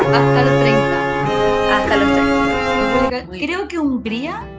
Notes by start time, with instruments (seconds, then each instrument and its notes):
0.00 double bass C#3, cello F4, saxophone G#4, violin C#5
1.23 double bass G#3, cello C4, violin D#5
1.89 cello C#4, double bass C#4, violin F5
2.51 cello C4, double bass C4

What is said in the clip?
Hasta los 30. Hasta los 30. República, Muy creo que Hungría,